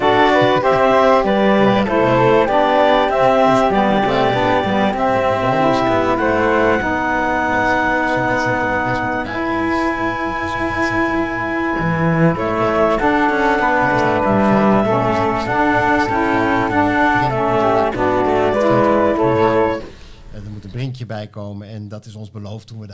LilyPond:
<<
  \new Staff \with { instrumentName = "clarinet" } { \time 4/4 \tempo 4 = 97 d''4 e''4 d''4 c''4 | d''4 e''4 d''2 | e''2 fis''2~ | fis''2. gis''4~ |
gis''1 | e''4 fis''2 e''4~ | e''4 fis''4 g''4 fis''4 | e''4 d''2 cis''4 | }
  \new Staff \with { instrumentName = "flute" } { \time 4/4 a'8 b'8 c''4 b'4 a'4 | g'1~ | g'2 c''4 b'4~ | b'1~ |
b'1 | cis''4 a'4 b'2 | a'1~ | a'8 g'8 fis'4 b'4 a'4 | }
  \new Staff \with { instrumentName = "saxophone" } { \time 4/4 fis'4 g'2 e'4 | d'4 c'4 b8 c'8 d'8 b8 | c'4 e'2 dis'4~ | dis'2. e'4~ |
e'1~ | e'4 d'2. | cis'4 d'4 e'4 d'4 | cis'4 d'4 e'2 | }
  \new Staff \with { instrumentName = "cello" } { \time 4/4 d'4 c'4 g4 a4 | b4 c'4 g8 a8 b8 g8 | c'4. b8 a4 b4~ | b2. e'4~ |
e'2. e4 | a4 d'8 cis'8 b8 a8 g4 | a4 d'4 cis'4 d'4 | a4 b8 a8 gis4 a4 | }
>>